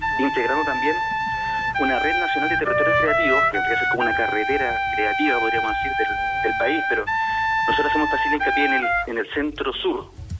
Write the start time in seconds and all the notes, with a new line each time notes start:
0.01 A5
1.73 G5
2.64 D5
3.06 E5
3.53 F#5
3.99 G5
7.06 A5
8.39 G5
8.82 F5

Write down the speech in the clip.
integrando también una red nacional de territorios creativos, que en realidad es como una carretera creativa, podríamos decir, del, del país, pero nosotros hacemos fácil hincapié en el, en el centro sur,